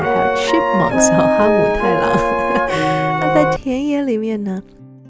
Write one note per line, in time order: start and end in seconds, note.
0.00 0.91 A#3
0.00 0.45 F#4
0.00 0.90 C#5
0.00 0.46 F#5
0.46 0.91 F4
0.46 0.90 A#5
0.90 1.36 C4
0.90 1.79 D#4
0.90 1.79 D#5
0.90 2.69 G#5
1.38 1.80 G#3
1.79 2.70 A#3
1.79 2.68 F4
1.79 3.15 C#5
2.69 3.56 D#3
2.69 3.56 F#4
2.69 3.56 F#5
3.17 3.56 C5